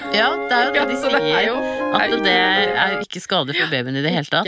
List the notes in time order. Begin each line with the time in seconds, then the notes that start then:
0.00 C#4 G#4 F5
0.51 G#4 C#5
0.78 C4
1.01 A#3 A#4 G5
1.52 C4 D#4 C5 G#5
1.76 D4 F4
2.01 D#4 G4 A#4 G5
2.53 G#3 G#4 C5 F5
2.79 D5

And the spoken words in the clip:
Ja, det er jo det de sier. det er jo- At er jo ikke det er ikke skade for babyen i det hele tatt.